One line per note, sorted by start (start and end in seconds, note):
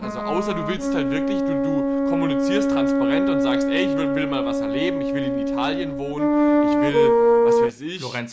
0.00 0.76 G#3
0.76 6.15 C#4
6.16 6.92 D4
6.92 7.69 A#3